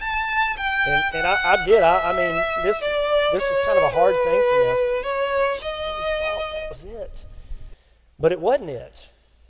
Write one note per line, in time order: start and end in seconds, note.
0.00 0.56 A5
0.56 1.11 G5
1.11 1.67 F#5
1.69 2.81 E5
2.81 3.37 D5
3.38 3.92 C#5
3.92 5.02 B4
5.02 5.58 C#5
5.62 6.74 D#5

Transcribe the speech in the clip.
And, and I, I did. I, I mean, this, this was kind of a hard thing for me. I was like, man, I just really thought that was it. But it wasn't it.